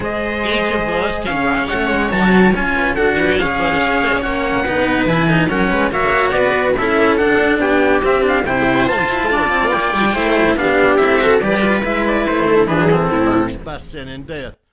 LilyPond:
<<
  \new Staff \with { instrumentName = "trumpet" } { \time 4/4 \tempo 4 = 142 dis''2. f''4 | fis''4 a''4 gis''4 fis''4 | f''2 fis''2 | gis''4 fis''4 e''4 d''4 |
e''4 fis''4 g''4 e''8 f''8 | g''4 a''2 g''4~ | g''4 f''4 e''4 d''4 | e''8 d''8 c''4 b'8 a'4. | }
  \new Staff \with { instrumentName = "viola" } { \time 4/4 c''2. cis''4~ | cis''2~ cis''8 b'8 a'8 b'8 | cis''2. b'4~ | b'4 ais'8 b'8 cis''4 b'4 |
a'2 g'2 | c''2 d''2 | c''4 g'4. a'8 b'4~ | b'4. a'8 gis'4 e'4 | }
  \new Staff \with { instrumentName = "cello" } { \time 4/4 gis'1 | cis'4 fis'4 f'4 fis'4 | gis'2 cis'4 dis'4 | e'8 dis'8 cis'4 fis'2 |
e'4 d'2 c'8 d'8 | e'4 f'2. | e'4 d'4 e'8 fis'8 g'8 f'8 | e'2 d'8 c'4. | }
  \new Staff \with { instrumentName = "cello" } { \time 4/4 gis2. cis'4 | a8 gis8 fis4 cis'4 d'4 | cis'2 ais4 b4 | e4 fis8 gis8 ais4 b4 |
cis'4 d'4 b4 c'4 | c4 f'8 e'8 d'8 c'8 ais8 g8 | a4 b4 c'4 g4 | gis4 a4 e4 a,4 | }
>>